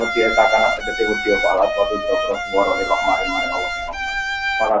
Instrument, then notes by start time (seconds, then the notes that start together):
violin
0.00 F5
0.79 F#5
1.62 D#5
2.34 F5
3.92 G5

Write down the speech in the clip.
wedi etakana tegese wedi apa alas watu boro-boro swara li rahmani maring Allah sing rahman. Para